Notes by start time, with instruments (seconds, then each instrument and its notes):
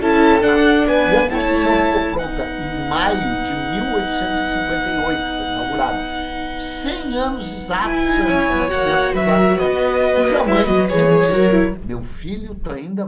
0.00 cello C#4, viola E4, violin A4 A5
0.41 cello D4, viola D4, violin F#5
0.86 cello B3, violin B4 G#5
1.29 cello A3, viola E4, violin C#5 A5
2.18 cello B3, viola D#4, violin B4 F#5
7.83 viola E4, cello E4, violin G#5
8.04 cello D#4
8.26 cello C#4, violin C#5
8.49 cello B3
8.68 cello A#3, viola F#4, violin F#5
9.13 cello F#3, violin B4 E5
9.27 violin A#4
9.58 cello B3, violin B4 D#5
10.25 cello A#3
10.44 cello G#3, viola E4, violin E5
10.65 cello F#3, viola F#4, violin D#5
10.88 cello E3, viola G#4, violin C#5
11.31 cello F#3, viola F#4, violin A#4
11.51 viola E4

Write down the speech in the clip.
os farrapos, e a construção ficou pronta em maio de 1858, foi inaugurada. 100 anos exatos antes do nascimento de Eduardo Bueno, cuja mãe sempre disse: Meu filho tu ainda